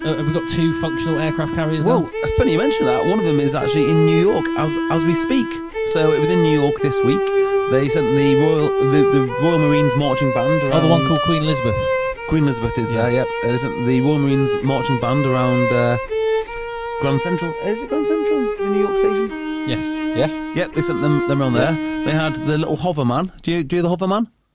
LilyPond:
\new Staff \with { instrumentName = "violin" } { \time 4/4 \tempo 4 = 84 e'2. a'4~ | a'4 gis'4 e'2 | a'4. g'4. a'4 | g'4 b'4 c''4 d''4 |
c''4 ais'2. | gis'8 ais'8 c''4. a'8 ais'4~ | ais'4 gis'4 g'4 dis'4~ | dis'4 f'4 dis'2 | }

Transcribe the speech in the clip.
Uh, have we got two functional aircraft carriers now? Well, funny you mention that. One of them is actually in New York as as we speak. So it was in New York this week. They sent the Royal the, the Royal Marines marching band around. Oh, the one called Queen Elizabeth. Queen Elizabeth is there. Yes. Yep. They sent the Royal Marines marching band around uh, Grand Central. Is it Grand Central, the New York station? Yes. Yeah. Yep. They sent them them around Yeah. there. They had the little hoverman. Do you do you know the hoverman?